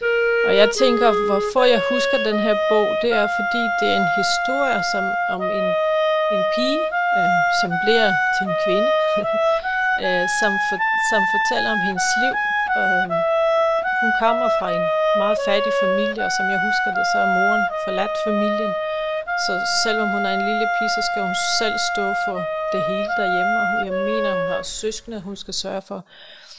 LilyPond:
\new Staff \with { instrumentName = "clarinet" } { \time 4/4 \tempo 4 = 78 ais'4 gis'4 cis''4 dis''4 | f''2. dis''4~ | dis''4 f''4 fis''4 dis''4 | e''8 fis''8 gis''4 a''4 gis''8 fis''8 |
gis''8 fis''8 e''4 fis''8 e''8 dis''4 | cis''4 fis''4 f''4 dis''4~ | dis''4 f''2.~ | f''4 dis''4 f''4 cis''4 | }